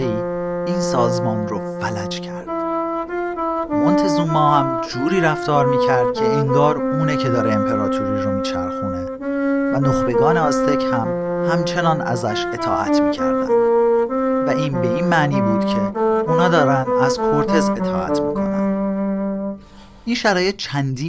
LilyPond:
\new Staff \with { instrumentName = "bassoon" } { \time 4/4 \tempo 4 = 98 f1 | e'4 f'8 e'8 d'4 e'4 | f'4 b4 a8 b8 c'4~ | c'2. cis'4 |
c'8 ais8 c'4 f2 | f'8 e'8 d'8 c'8 ais4 c'4 | f4 g4 a8 b8 c'8 b8 | a8 g8 fis8 d8 g2 | }